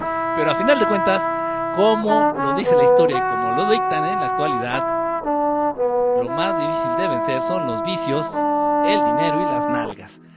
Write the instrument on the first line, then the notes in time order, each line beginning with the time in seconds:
trombone
0.00 E4
2.08 D4
2.36 C#4
2.62 B3
3.11 F#4
4.71 E4
5.23 D4
5.75 B3
6.26 E4
8.32 D4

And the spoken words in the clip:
Pero a final de cuentas, como lo dice la historia y como lo dictan en la actualidad, lo más difícil de vencer son los vicios, el dinero y las nalgas.